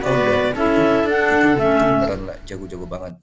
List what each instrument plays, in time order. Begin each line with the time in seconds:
0.00 cello B3, clarinet F#4 D5, viola B4
0.55 cello C#4, clarinet E4 E5, viola A4
1.03 cello D4, clarinet F#5
1.10 clarinet D4
1.58 cello A3, clarinet C#4 E5